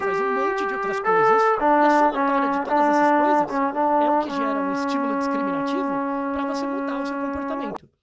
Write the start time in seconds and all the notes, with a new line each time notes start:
0.00 G4
1.04 A4
1.59 D4
2.13 C#4
2.67 D4
3.48 C#4
3.74 D4
4.26 C#4